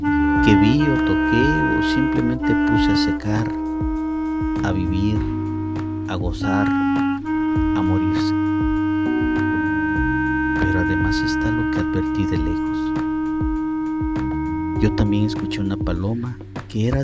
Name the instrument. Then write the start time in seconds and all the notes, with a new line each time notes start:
clarinet
0.00 D4
0.76 D#4
2.39 D4
3.19 D#4
6.39 C#4
7.21 D#4